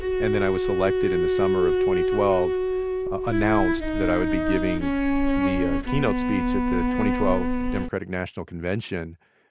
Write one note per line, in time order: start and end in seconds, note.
0.00 3.30 F#4
3.30 3.80 E4
3.80 4.80 D#4
4.80 5.82 C#4
5.85 7.89 B3